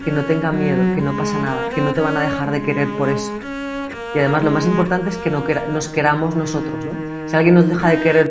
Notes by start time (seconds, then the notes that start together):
0.01 C#4
0.51 F#3
0.99 G#3
1.47 A#3
1.71 C4
1.95 C#4
2.44 G#3
3.41 C#4
3.92 A#3
4.39 G#3
4.86 A#3
5.84 D#3
7.82 D#4